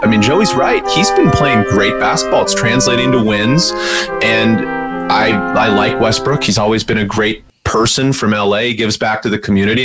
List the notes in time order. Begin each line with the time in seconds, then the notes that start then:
0.00 C4 D#4 D#5 G#5
0.44 F4
0.80 B3 G4 D5 G5
1.23 F5
1.63 C4 D#5
2.04 C5
2.43 G3 B4 D5
2.83 F4
3.24 G#3 D#4 C5
3.64 F4 G#4
4.06 E3 G4
4.47 C4 A#4
4.88 F3 G#4
5.27 F4
5.67 C3 G4
6.09 E4